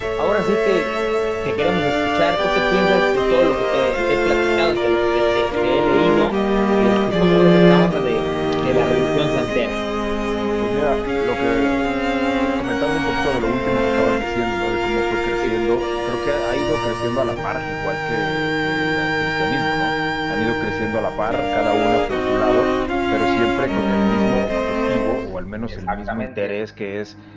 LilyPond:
<<
  \new Staff \with { instrumentName = "violin" } { \time 4/4 \tempo 4 = 76 e''2 f''4 g''4 | dis''4 f''4 d''4 ais'4 | dis''4 d''4 dis''2~ | dis''2 f''2 |
fis''4 f''2. | ais''2 g''2~ | g''2. f''4 | dis''4 f''4 dis''2 | }
  \new Staff \with { instrumentName = "violin" } { \time 4/4 cis''2 d''2 | c''2 ais'4 f'4 | g'4 gis'4 g'2 | gis'1 |
ais'4 c''4 ais'2 | d''2 ais'2~ | ais'2.~ ais'8 gis'8 | fis'4 f'4 ais'4 c''4 | }
  \new Staff \with { instrumentName = "viola" } { \time 4/4 a'2. g'4~ | g'4 f'2 d'4 | ais4 f'4 ais2 | c'2 cis'2~ |
cis'4 c'4 f'2~ | f'2 dis'2~ | dis'2. d'4 | dis'4 cis'2 c'4 | }
  \new Staff \with { instrumentName = "cello" } { \time 4/4 a2 d'4 b4 | c'8 ais8 a4 ais4. gis8 | g4 f4 dis2 | gis2 cis'4 c'4 |
ais4 a4 ais2~ | ais4 ais,4 dis2~ | dis2. ais4 | c'4 cis'4 g4 a4 | }
>>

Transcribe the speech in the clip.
ahora sí que, te queremos escuchar. ¿Tú qué piensas de todo lo que te, he platicado, de lo que te, he leído? Este, ¿Cómo ves esta onda de, la religión santera? Pues mira, lo que eh, comentando un poquito de lo último que estabas diciendo, ¿no? De cómo fue creciendo, creo que ha ido creciendo a la par, igual que, el cristianismo, ¿no? Han ido creciendo a la par, cada una por su lado pero siempre con el mismo objetivo o al menos el mismo interés que es